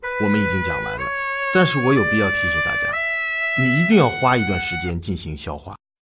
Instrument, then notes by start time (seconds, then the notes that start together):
trumpet
0.03 B4
0.98 C#5
1.95 D5
2.92 E5
3.91 F#5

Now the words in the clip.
我们已经讲完了，但是我有必要提醒大家，你一定要花一段时间进行消化，